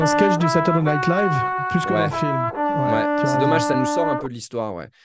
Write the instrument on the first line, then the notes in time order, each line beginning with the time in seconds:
trombone
0.00 D4
0.39 E4
0.85 F#4
2.11 E4
2.54 D4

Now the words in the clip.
un sketch du Saturday Night Live plus que Ouais. dans le film. Ouais, c'est dommage, ça nous sort un peu de l'histoire, ouais.